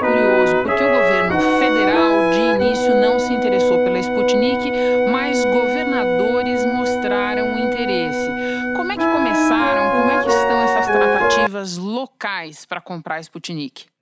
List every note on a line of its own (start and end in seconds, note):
0.00 0.64 B3
0.00 0.64 D#4
0.00 0.67 F#4
0.00 0.66 B4
0.64 1.28 C#4
0.64 1.29 G#4
0.64 1.31 C#5
0.64 1.30 E5
1.29 1.91 D#4
1.29 1.93 F#4
1.29 9.60 B4
1.29 1.94 F#5
1.91 2.55 E4
1.91 2.58 E4
1.91 2.58 G#5
2.58 8.97 B3
2.58 8.96 D#4
2.58 8.97 F#5
8.96 9.59 E4
8.96 9.28 E4
8.96 10.26 G#5
9.28 9.60 D#4
9.59 9.92 C#4
9.59 10.23 F4
9.59 10.88 C#5
9.92 10.24 B3
10.24 10.87 A#3
10.24 11.20 F#4
10.24 10.86 A#5
10.86 11.18 G#3
10.86 11.20 C5
10.86 11.47 G#5
11.20 11.47 A#3
11.20 11.47 F4
11.20 11.47 C#5